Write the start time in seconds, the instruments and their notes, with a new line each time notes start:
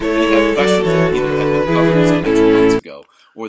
0.00 cello A3, viola E4, violin A4 C#5
0.26 cello G#3
0.55 cello F#3, viola F#4, violin D5
0.83 cello E3, violin C#5
1.12 cello D3, violin B4
1.66 cello E3, viola E4, violin G#4
1.93 viola D4
2.23 cello A2, viola C#4, violin E4 A4